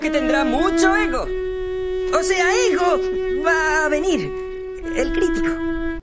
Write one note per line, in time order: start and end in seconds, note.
0.01 0.56 D#4
0.56 1.16 E4
1.24 4.82 F#4
4.82 6.00 E4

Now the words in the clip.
que tendrá mucho ego. O sea, ego va a venir. El crítico.